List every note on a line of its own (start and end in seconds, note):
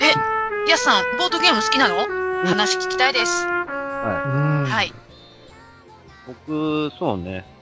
0.00 0.50 A4
0.50 0.76 G#4
0.76 1.28 B4
1.30 1.83 A4
1.83 2.09 G#4
2.09 3.14 F#4
3.15 3.67 F4
3.68 4.73 C#4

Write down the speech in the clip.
やすさん、ボードゲーム好きなの、うん話聞きたいです。はい。うん。はい。僕、そうね。